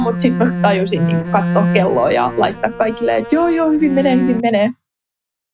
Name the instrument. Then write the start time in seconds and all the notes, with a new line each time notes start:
cello
0.00 F3
0.95 E3
1.25 F3
1.88 A#2
2.53 A#3
3.79 F#3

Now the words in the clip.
mutta sitten mä tajusin niin katsoa kelloa ja laittaa kaikille, että joo, joo, hyvin menee, hyvin menee.